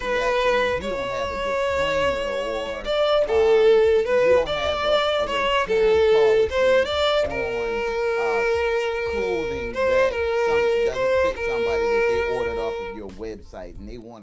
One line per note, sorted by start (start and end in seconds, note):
0.00 0.80 B4
0.81 2.84 C#5
2.84 3.24 D5
3.27 4.05 A4
4.05 4.45 B4
4.46 5.26 D5
5.26 5.67 C#5
5.68 6.49 A4
6.50 6.85 C5
6.85 7.25 D5
7.30 9.73 A#4
9.73 10.11 C5
10.11 10.92 A#4
10.93 11.34 C5
11.36 12.98 A#4